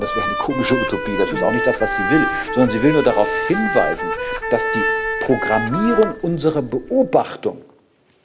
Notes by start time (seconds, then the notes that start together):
0.00 D5
0.49 C5
0.91 B4
1.34 A4
1.79 G4
2.46 A4
2.66 B4
3.08 A4
3.52 G4
3.97 A4
4.16 B4
4.41 A4
5.30 G#4
5.70 E4